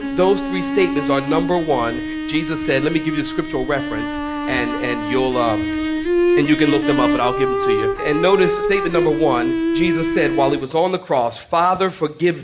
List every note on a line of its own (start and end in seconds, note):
0.00 1.52 C#4
1.52 3.76 D#4
3.76 5.28 D4
5.31 6.04 D#4
6.04 6.42 F4
6.43 6.81 D#4
6.81 7.19 D4
7.20 7.96 G4
7.96 8.72 G#4
8.73 8.90 G4
8.90 9.09 F4
9.09 10.61 E4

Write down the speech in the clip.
Those three statements are number one, Jesus said, let me give you a scriptural reference, and, and you'll, um, and you can look them up and I'll give them to you. And notice statement number one Jesus said while he was on the cross, Father, forgive